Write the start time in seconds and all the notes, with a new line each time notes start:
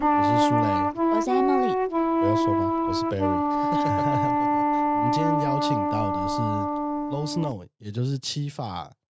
0.00 D4
0.93 E4
1.25 F#4
1.88 E4
3.14 D4